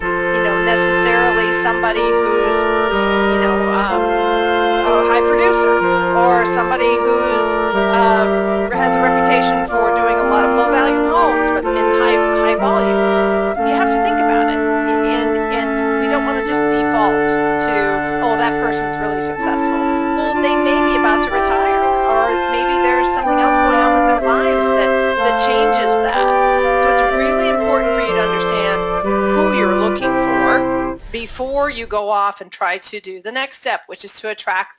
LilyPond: <<
  \new Staff \with { instrumentName = "flute" } { \time 4/4 \tempo 4 = 62 c''2 d''4 dis''4 | f''4 d''4 c''4 d''4 | e''4 f''4 d''2 | c''8 d''8 e''4 f''4 e''4~ |
e''4 fis''2. | a''2 g''4 a''4 | g''8 f''8 e''4 f''4 g''8 f''8 | e''4 d''2 c''4 | }
  \new Staff \with { instrumentName = "oboe" } { \time 4/4 a'2 ais'2 | c''4. ais'4 a'8 ais'4~ | ais'4 a'4 f'4. g'8 | a'4 ais'4 a'2~ |
a'1~ | a'4 d''4. c''4. | d''4 c''2 d''4~ | d''8 c''4. b'4 g'4 | }
  \new Staff \with { instrumentName = "clarinet" } { \time 4/4 f'2. g'4 | f'1 | g'4 c'4 ais8 c'8 d'8 dis'8 | f'4 g'4 cis'8 d'4. |
cis'4 d'2. | e'4 f'4 g'4 f'4 | d'4 g'4 a'4 g'4~ | g'8 a'16 ais'16 a'4 g'8 f'8 e'4 | }
  \new Staff \with { instrumentName = "bassoon" } { \time 4/4 f2 ais8 a8 g4 | a4 ais4 f4 ais8 a8 | g4 f4 ais2 | a4 g4 a2~ |
a4 d2. | cis'4 d'4 e'4 f'4 | b4 c'4 a4 b4 | c'4 f4 g4 c4 | }
>>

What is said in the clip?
you know, necessarily somebody who's, you know, um, a high producer or somebody who's uh, has a reputation for doing a lot of low volume homes but in high high volume. You have to think about it. And and we don't want to just default to oh that person's really successful. Well they may be about to retire or maybe there's something else going on in their lives that that changes that. So it's really important for you to understand who you're looking for before you go off and try to do the next step, which is to attract